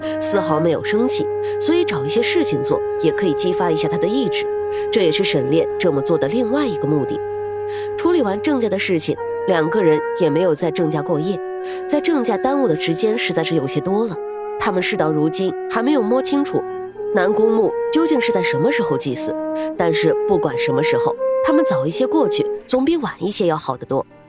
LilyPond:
\new Staff \with { instrumentName = "horn" } { \time 4/4 \tempo 4 = 85 dis'4 gis'2.~ | gis'1~ | gis'1~ | gis'4 ais'2 fis'4~ |
fis'1 | gis'4 fis'2. | gis'4 ais'2 dis'4 | gis'4 ais'4 c''4 gis'4 | }